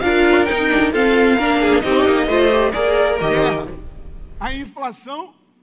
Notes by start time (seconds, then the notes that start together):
0.00 D4 F4 A#4 F5
0.45 D#4 G5
0.51 D#4
0.69 D4
0.92 C4 F4 A4 F5
1.36 A#3 D4 A#4
1.60 G#4
1.80 C4 D#4 G4 D#5
2.04 A#3
2.26 A3 F4 C5
2.51 G4
2.72 A#3 G#4 A#4 D5
3.20 D#3 G4 D#5